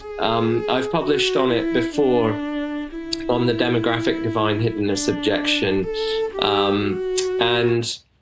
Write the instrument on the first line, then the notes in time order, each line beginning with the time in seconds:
viola
0.00 G#4
1.00 F#4
1.48 E4
1.92 D4
2.91 E4
4.85 D4
5.82 A4
6.33 G4
6.79 F#4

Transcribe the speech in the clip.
Um, I've published on it before on the demographic divine hiddenness objection. Um, and